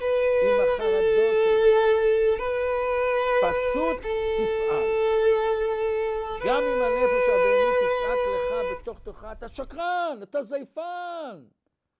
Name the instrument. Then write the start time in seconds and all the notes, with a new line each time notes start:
violin
0.00 B4
0.79 A4
2.38 B4
4.02 A4
6.40 B4